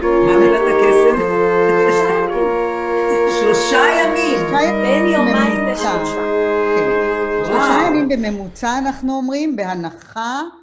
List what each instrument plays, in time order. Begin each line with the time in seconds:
0.00 bassoon A#3, horn C#4, viola F4, trumpet C#5
0.58 horn D#4, viola G4
1.12 bassoon F3, horn F4, viola A4, trumpet C5
2.29 bassoon A#3, viola A#4, trumpet C#5
4.02 bassoon G#3
4.58 bassoon G3, horn D#4, trumpet D#5
5.75 bassoon G#3, viola G#4, trumpet C5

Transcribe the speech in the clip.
מה מילת הקסם? שלושה ימים. שלושה ימים. בין יומיים. לשלושה. כן. כן. שלושה. ימים בממוצע אנחנו אומרים, בהנחה,